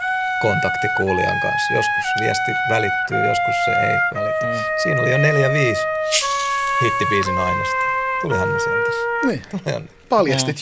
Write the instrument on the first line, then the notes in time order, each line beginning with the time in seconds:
trumpet
0.00 F#5
1.06 G#5
2.04 F#5
3.11 F5
4.14 D#5
6.21 C#5
7.25 C5
8.29 A#4